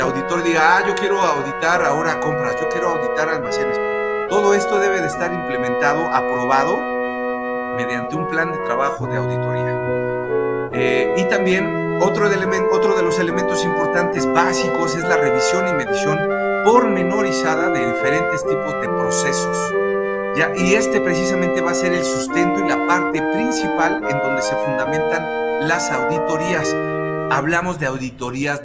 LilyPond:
<<
  \new Staff \with { instrumentName = "trumpet" } { \time 4/4 \tempo 4 = 70 cis''2 dis''2 | e''4 fis''4 dis''2~ | dis''4. cis''4 b'4.~ | b'8 e''2 c''4 d''8~ |
d''8 e''4 f''4 g''8 f''8 e''8~ | e''8 f''4 e''8 d''2 | e''2 f''4 g''4 | f''8 g''16 gis''16 g''4 f''8 dis''4. | }
  \new Staff \with { instrumentName = "horn" } { \time 4/4 ais'2 b'2~ | b'4 cis''4 b'2~ | b'4. ais'4 fis'4.~ | fis'8 e'8 fis'8 gis'4 a'4 g'8~ |
g'4. c''4 d''4 c''8~ | c''2. b'4 | c''2 ais'2 | c''4 ais'2. | }
  \new Staff \with { instrumentName = "trombone" } { \time 4/4 fis'1 | gis'4 fis'2.~ | fis'2 e'8 dis'4. | cis'8 b4 e'2 d'8~ |
d'8 c'4 a'4 g'4.~ | g'4 f'8 g'8 a'4 g'4~ | g'2 f'4 dis'8 d'8 | dis'2 d'4 g'4 | }
  \new Staff \with { instrumentName = "tuba" } { \time 4/4 fis2 b4 ais4 | gis4 ais4 b2~ | b4. fis4 b,4 b8 | a8 gis8 fis8 e4 a4 b8~ |
b8 c'8 b8 a4 g4 c'8~ | c'8 e'8 a8 g8 f4 g4 | c'2 d'4 dis'4 | gis4 ais2 dis4 | }
>>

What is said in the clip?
auditor diga, ah, yo quiero auditar ahora compras, yo quiero auditar almacenes. Todo esto debe de estar implementado, aprobado mediante un plan de trabajo de auditoría. Eh, y también otro de, otro de los elementos importantes básicos es la revisión y medición pormenorizada de diferentes tipos de procesos. Y este precisamente va a ser el sustento y la parte principal en donde se fundamentan las auditorías. Hablamos de auditorías